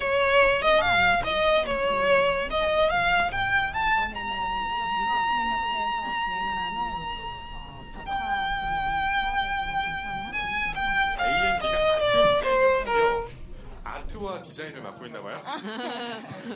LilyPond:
\new Staff \with { instrumentName = "violin" } { \time 4/4 \tempo 4 = 145 cis''4. dis''8 f''4 dis''4 | cis''2 dis''4 f''4 | g''4 a''4 ais''2~ | ais''1~ |
ais''2.~ ais''8 g''8~ | g''1~ | g''4 gis''4 g''4 f''4 | dis''4 d''4 c''4 ais'4 | }